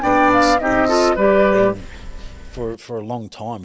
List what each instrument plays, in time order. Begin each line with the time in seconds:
0.00 bassoon B3, clarinet D4, oboe D5, flute G5
0.32 flute F5
0.59 bassoon C4, clarinet D#4, oboe G4, flute D#5
0.87 clarinet F4, oboe A4
1.15 bassoon G3, clarinet G4, oboe B4, flute D5